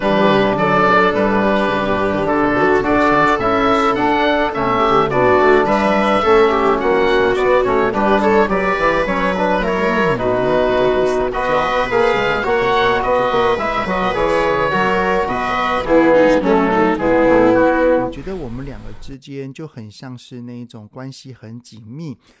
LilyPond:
<<
  \new Staff \with { instrumentName = "oboe" } { \time 4/4 \tempo 4 = 106 b'4 d''4 b'2 | a'4 d''4 e''4 fis''4 | e''4 d''4 e''2 | fis''4 d''8 cis''8 b'8 cis''8 d''4 |
cis''8 b'8 cis''4 b'2 | dis''4 f''4 fis''4 dis''4 | e''8 dis''8 cis''2 dis''4 | gis'4 a'4 gis'4 fis'4 | }
  \new Staff \with { instrumentName = "viola" } { \time 4/4 g'4 a'4. g'4.~ | g'8 fis'8 a'2.~ | a'8 g'8 fis'4 b'4 a'8 g'8 | fis'2 g'8 a'8 b'4~ |
b'4 ais'4 fis'2 | b'2 cis''4 b'4~ | b'2 ais'4 b'4 | e'8 dis'8 cis'8 dis'8 e'2 | }
  \new Staff \with { instrumentName = "trombone" } { \time 4/4 d'1~ | d'4 fis'4 e'4 d'4 | cis'4 d'2 cis'4~ | cis'4 b8 cis'8 d'4 g'4 |
cis'8 d'8 e'4 dis'2 | fis'4 gis'4 fis'2 | e'8 fis'8 gis'4 fis'2 | b4 a4 b2 | }
  \new Staff \with { instrumentName = "bassoon" } { \time 4/4 g4 fis4 g4 g,4 | d4 d'4 cis'4 d'4 | a4 b8 a8 g4 a4 | ais4 b8 a8 g4 fis8 e8 |
fis2 b,2 | b4 ais8 gis8 ais4 b8 ais8 | gis8 fis8 e4 fis4 b,4 | e4 fis4 gis8 a8 b4 | }
>>